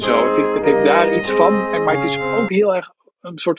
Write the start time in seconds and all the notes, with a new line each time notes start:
0.00 G#3 C4 D#4 G#4
0.60 G3 A#3 D#5
1.23 G#3 C4 G#4
1.88 C#3 C#4 F5
2.19 C4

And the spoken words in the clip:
zo. Het, is, het heeft daar iets van, maar het is ook heel erg een soort